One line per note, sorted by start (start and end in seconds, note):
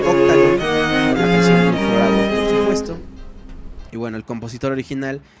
0.00 0.57 C#3
0.00 0.61 F4
0.00 0.57 G#4
0.00 0.58 C#5
0.57 1.16 D#3
0.57 0.89 A#3
0.57 1.14 D#5
0.57 1.15 F#5
0.89 1.15 C4
1.15 1.74 F3
1.15 2.28 C#4
1.15 1.73 G#4
1.15 1.72 F5
1.72 2.33 G3
1.72 2.28 A#4
1.72 2.86 D#5
2.28 2.90 G#3
2.28 2.86 C4
2.28 2.86 G#4